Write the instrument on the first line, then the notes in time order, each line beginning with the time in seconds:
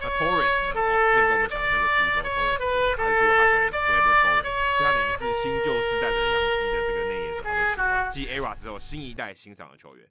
oboe
0.00 C#5
0.74 A4
1.50 D5
2.23 C#5
2.59 B4
2.97 A4
3.72 D5
4.43 C#5
5.20 A#4
7.44 G#4
7.76 F#4